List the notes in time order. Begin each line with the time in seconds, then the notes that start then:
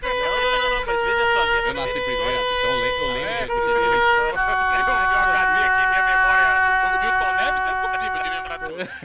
0.02 B4
0.86 A#4
1.74 B4
3.47 A#4
4.34 F#4